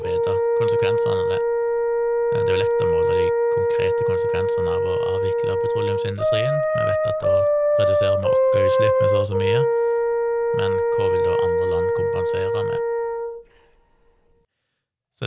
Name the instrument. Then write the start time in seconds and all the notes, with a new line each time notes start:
horn
0.00 A#4
6.18 D#5
7.22 D5
8.23 C5
9.31 A#4